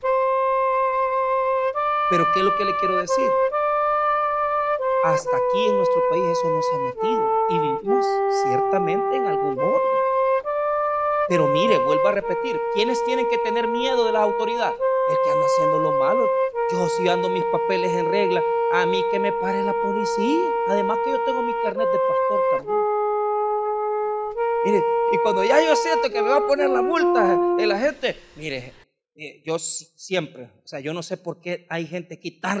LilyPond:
\new Staff \with { instrumentName = "saxophone" } { \time 4/4 \tempo 4 = 69 c''2 d''4. c''8 | d''4. c''8 b'2 | a'4 g'2 c''4 | d''4 c''4 ais'2~ |
ais'4 c''2 ais'4~ | ais'1~ | ais'4 c''4 gis'2 | ais'2 gis'8 fis'8 f'4 | }